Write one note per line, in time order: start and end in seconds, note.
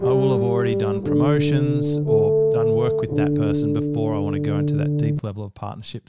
0.00 1.02 G3
1.05 2.05 D3
2.05 3.08 A3
3.10 5.17 D3